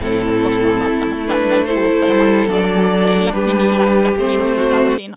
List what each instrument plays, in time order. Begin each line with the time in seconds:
0.00 cello A2, viola C4, violin E4 A4
0.85 cello A3
1.26 viola D4, violin B4
1.64 viola E4, violin A4 C5
2.07 cello G3
2.46 cello F#3, viola D4, violin D5
3.32 cello G3, violin G4 B4
4.16 cello A3, viola C4, violin C5
4.57 violin F#4